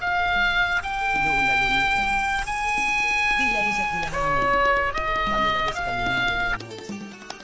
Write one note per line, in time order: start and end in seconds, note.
0.00 0.82 F5
0.83 2.46 G5
2.46 4.10 G#5
4.12 4.93 C#5
4.93 5.74 D#5
5.74 6.56 F5